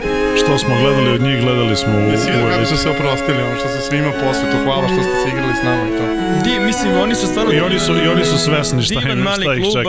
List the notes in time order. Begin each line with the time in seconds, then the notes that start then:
0.00 C4 D#4 G#4 G#5
0.60 G#3 G#4 C5
1.16 C#4 C#5 F5
4.09 A3 C#4 F#5
4.42 G#3
4.71 F#3 F#4 A5
5.04 B3
5.30 C#4 E4 G#5
5.60 B3
5.87 A3 F#5
6.17 F#3 A4
6.48 B3 B4
6.76 C#4
7.07 B2 D#4
7.36 A4
7.52 E5
7.65 E3 B3 G#4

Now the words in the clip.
Što smo gledali od njih, gledali smo u, Jesi vidio kako su se oprostili, ono što su svima posvetu, hvala što ste se igrali s nama i to. Di, mislim, oni su stvarno... I oni su, I oni su svesni šta, im, mali šta ih klub, čeka.